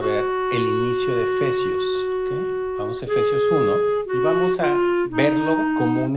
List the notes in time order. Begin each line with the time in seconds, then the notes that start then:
0.00 F#4
3.06 G#4
4.05 F#4
4.58 F4
5.08 D#4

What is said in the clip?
ver el inicio de Efesios. Vamos a Efesios 1 y vamos a verlo como un